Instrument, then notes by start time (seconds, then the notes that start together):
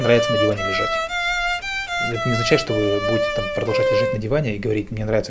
violin
0.00 D5
0.57 E5
1.09 F5
1.61 G5
1.87 F5
2.14 E5
2.68 D5
3.67 C5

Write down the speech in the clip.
нравится на диване лежать. Это не означает, что вы будете там продолжать лежать на диване и говорить, мне нравится